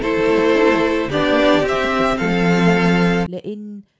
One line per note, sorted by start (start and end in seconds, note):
0.00 1.08 A3
0.00 1.10 E4
0.00 1.09 A4
0.00 1.10 C5
1.09 1.61 B3
1.09 1.63 D4
1.09 2.17 G4
1.09 1.65 D5
1.61 2.15 C4
1.61 3.26 C4
1.68 2.17 E5
2.17 3.26 F3
2.17 3.26 A4
2.17 3.25 F5